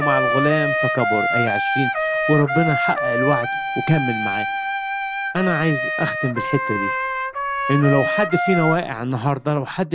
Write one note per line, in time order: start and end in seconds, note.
0.00 0.49 D5
0.49 0.98 D#5
0.98 1.46 F5
1.46 1.94 G5
1.94 2.43 D#5
2.47 2.95 F5
2.95 3.42 D5
3.42 5.35 G5
5.35 6.32 D#5
6.35 7.33 C5
7.34 7.81 C#5
7.81 8.30 D#5
8.30 8.79 F5